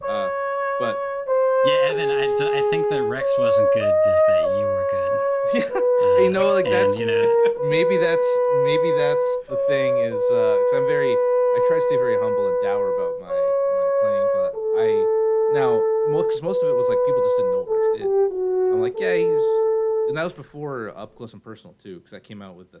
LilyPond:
\new Staff \with { instrumentName = "horn" } { \time 4/4 \tempo 4 = 95 cis''2 c''4 gis'4~ | gis'4 cis''4 dis''4 cis''4~ | cis''4 b'4 cis''8 b'8 ais'4 | b'2. cis''4 |
b'1~ | b'4 cis''2 a'4~ | a'2 b'2 | a'8 g'8 fis'4 a'2 | }